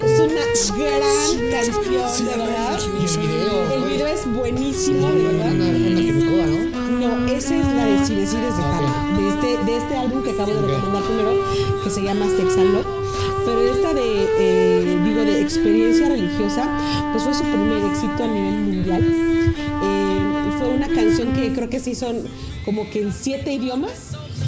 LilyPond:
\new Staff \with { instrumentName = "viola" } { \time 4/4 \tempo 4 = 89 a'8 ais'8 gis'4 ais'8 gis'16 fis'16 gis'4~ | gis'2. fis'4 | e'2 b4 cis'4 | d'2. g'4~ |
g'2 fis'4 g'4~ | g'4 a'4 d'4 e'4 | d'1 | e'4 d'2 e'8 c'8 | }